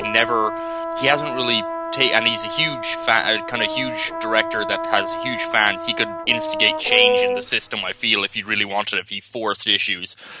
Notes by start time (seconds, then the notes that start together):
0.00 E4
3.54 D#4
4.09 E4
6.28 D#4
6.88 B3